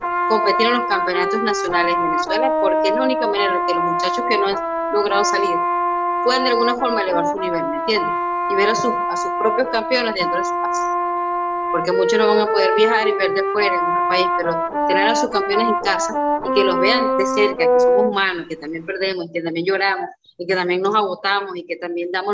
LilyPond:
\new Staff \with { instrumentName = "trombone" } { \time 4/4 \tempo 4 = 106 f'2 g'4 f'4 | dis'2 f'2 | e'4 f'2. | e'8 d'8 e'4 f'2~ |
f'4 e'4 f'2~ | f'4 ais'4 a'4 g'4 | f'4. e'8 d'4 g'8 f'8 | e'8 d'8 c'2 b4 | }